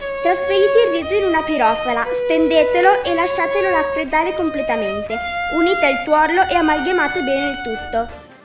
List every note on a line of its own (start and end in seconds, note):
0.00 1.01 C#5
1.01 2.03 D#5
2.04 3.04 B4
3.04 4.05 C#5
4.10 5.08 D#5
5.08 6.06 F5
6.06 8.10 F#5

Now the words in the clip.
Trasferite il riso in una pirofila, stendetelo e lasciatelo raffreddare completamente. Unite il tuorlo e amalgamate bene il tutto.